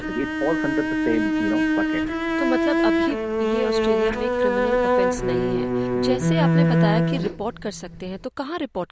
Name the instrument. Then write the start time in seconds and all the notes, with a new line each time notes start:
cello
0.00 D#4
2.07 E4
3.10 A3
4.13 B3
5.17 B2
6.19 E3